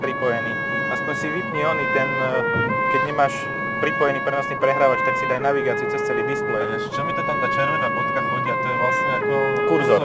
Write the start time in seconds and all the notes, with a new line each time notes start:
0.01 C#5
1.53 C5
2.31 A#4
2.68 C5
3.08 C#5
4.61 C5
5.40 G#4
6.91 C#5
8.45 C5
9.21 G#4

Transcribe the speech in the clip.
pripojený. Aspoň si vypni oný ten, uh, keď nemáš pripojený prenosný prehrávač, tak si daj navigáciu cez celý A displej. vieš, čo mi to tam tá červená bodka chodí a to je vlastne ako Kurzor.